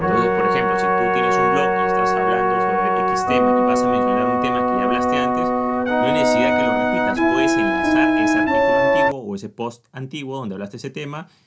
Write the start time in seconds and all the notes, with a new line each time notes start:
0.00 F#3 F#4 A#4 C#5
3.25 B3 B4 D#5
5.85 D#4 F#5
7.16 E4 G#5
7.82 D#4
8.46 C#4 C#5 A5